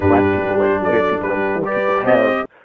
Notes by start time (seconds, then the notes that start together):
0.00 G2 D4 G4 B4
0.42 G3
0.62 C5
0.80 F#3 A4 D5
1.22 G3 G4 B4
1.62 G4 B4 D5
2.03 C4 C5 D#5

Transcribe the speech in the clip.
Black people and queer people and poor people have